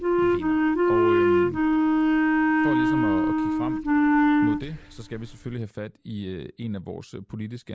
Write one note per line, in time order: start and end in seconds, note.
0.00 0.38 F4
0.38 0.75 D#4
0.75 1.51 F4
1.51 3.81 D#4
3.83 4.59 D4